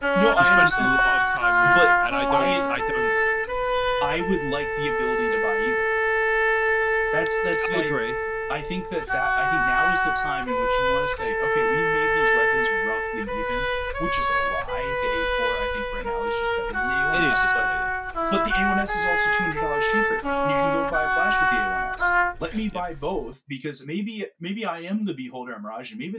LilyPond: \new Staff \with { instrumentName = "oboe" } { \time 4/4 \tempo 4 = 86 cis'8 f'8 fis'4 f'4 cis'4 | a'4 b'4 a'2~ | a'1~ | a'4 fis'2 b'4 |
a'2. b'4 | cis''4 b'2 ais'4 | fis'2 e'8 fis'8 gis'4 | a'4 cis'4 fis'4. f'8 | }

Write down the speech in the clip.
No, You I spend a lot of time moving, But and I don't. I- I, don't. I would like the ability to buy either. That's that's I my, agree. I think that that I think now is the time in which you want to say, okay, we made these weapons roughly even, which is a lie. The A4 I think right now is just better than the A1S. It is just but, better, yeah. but the A1S is also two hundred dollars cheaper, and you can go buy a flash with the A1S. Let me buy both because maybe maybe I am the beholder of Mirage, and maybe